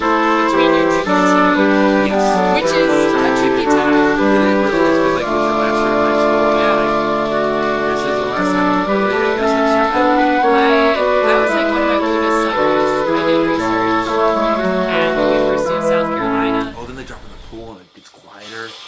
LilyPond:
<<
  \new Staff \with { instrumentName = "flute" } { \time 4/4 \tempo 4 = 115 c''2 d''4 b'4 | g'8 a'8 b'4 a'2 | b'4 cis''4 d''2~ | d''1~ |
d''2 e''4 fis''4~ | fis''8 e''8 d''4 e''8 d''8 cis''4 | b'2 cis''2~ | cis''4 b'2 a'4 | }
  \new Staff \with { instrumentName = "trumpet" } { \time 4/4 a'4 g'4 a'4 g'4 | d'4 g'2 fis'4 | g'2 f'2~ | f'2 fis'2 |
a'4 b'4 a'4. b'8 | cis''4 b'2 a'4~ | a'4 gis'4 a'4 e'4 | fis'2 e'2 | }
  \new Staff \with { instrumentName = "clarinet" } { \time 4/4 e'2 d'2 | b4 e'2 d'4~ | d'4 e'4 a2~ | a1 |
d'4 g'4 cis'4 d'4 | cis'4 fis'4 e'2 | fis'4 e'2 a4~ | a2 gis4 cis'4 | }
  \new Staff \with { instrumentName = "bassoon" } { \time 4/4 a4 e4 fis4 g4~ | g8 fis8 e8 d8 c4 d4 | g4 e4 d2~ | d1 |
fis4 g8 a4. b4 | ais4 b8 a8 gis4 a4 | d4 e4 a,4 a8 gis8 | fis8 e8 d4 e4 a,4 | }
>>